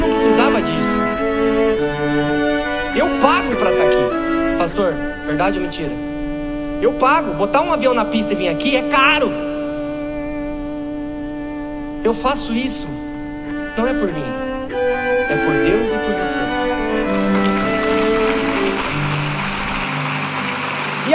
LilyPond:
<<
  \new Staff \with { instrumentName = "violin" } { \time 4/4 \tempo 4 = 102 a'4 e''2 fis''4~ | fis''2 d''4 e''4 | fis''1~ | fis''1~ |
fis''1~ | fis''1~ | fis''4 g''2 fis''4~ | fis''4 e''2. | }
  \new Staff \with { instrumentName = "violin" } { \time 4/4 e'2 a'2~ | a'8 b'8 cis''4 b'4 a'4~ | a'1~ | a'1~ |
a'1~ | a'1~ | a'4 b'4 a'2 | b'2 a'4. g'8 | }
  \new Staff \with { instrumentName = "viola" } { \time 4/4 cis'4 b4 cis'4 d'4~ | d'4 cis'4 fis'4 e'4 | d'1~ | d'1~ |
d'1~ | d'1~ | d'2 e'4 d'4~ | d'2. cis'4 | }
  \new Staff \with { instrumentName = "cello" } { \time 4/4 a4 gis4 a4 d4 | d'4 ais4 b4 cis'4 | d'2 d2~ | d1~ |
d1~ | d2. d'4 | c'4 b4 cis'4 d'8 cis'8 | b8 a8 g4 a2 | }
>>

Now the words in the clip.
não precisava disso. Eu pago para estar tá aqui. Pastor, verdade ou mentira? Eu pago. Botar um avião na pista e vir aqui é caro. Eu faço isso. Não é por mim. É por Deus e por vocês. E